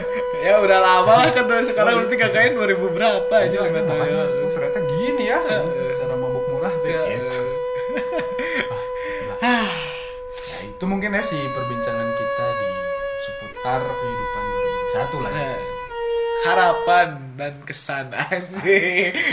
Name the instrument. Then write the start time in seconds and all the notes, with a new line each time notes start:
violin
0.00 B4
11.17 C#5
13.55 B4
15.88 A#4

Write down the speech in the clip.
ya udah lama lah kan dari sekarang iya. berarti kakaknya 2000 berapa aja Iya, lima tahun oh, ternyata gini ya cara mabuk murah tuh Ya, gitu. eh. Ah, itulah. Ya, itu mungkin ya sih perbincangan kita di seputar kehidupan 2021 lah ya. Harapan dan kesan anjing